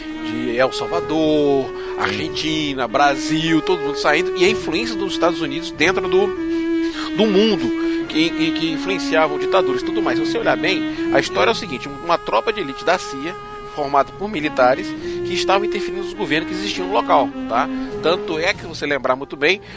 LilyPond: \new Staff \with { instrumentName = "viola" } { \time 4/4 \tempo 4 = 104 dis'4 gis'4 fis'2~ | fis'4 dis'4 gis'4 fis'4 | e'2 fis'4 e'4 | dis'4 e'4 dis'4 cis'4 |
fis'4 e'4 dis'4 e'8 fis'8 | gis'1~ | gis'4 cis'8 dis'8 f'2 | dis'4 cis'4 c'4 gis4 | }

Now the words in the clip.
de El Salvador, Argentina, Brasil, todo mundo saindo. E a influência dos Estados Unidos dentro do, do mundo que, e que influenciavam ditaduras e tudo mais. Se você olhar bem, a história é o seguinte: uma tropa de elite da CIA formado por militares que estavam interferindo nos governos que existiam no local, tá? Tanto é que você lembrar muito bem,